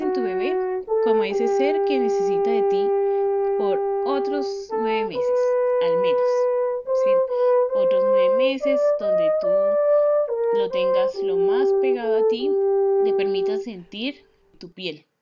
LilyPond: \new Staff \with { instrumentName = "horn" } { \time 4/4 \tempo 4 = 140 fis'2 a'4 g'4~ | g'1~ | g'2. a'4 | b'1 |
c''4 b'4 c''2 | d''4 dis''4 d''2 | ais'4 c''4 g'2 | a'4 g'2. | }